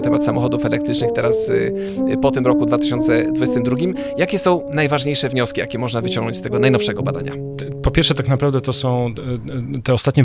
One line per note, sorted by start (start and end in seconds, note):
0.00 0.98 D4
1.00 1.22 A#3
1.22 1.47 A3
1.47 1.96 G3
1.96 2.44 C4
2.44 2.93 D4
2.95 3.44 D#4
3.45 3.93 B3
3.93 6.00 C#4
6.00 6.49 F#3
6.49 6.98 G#3
6.99 8.96 C#3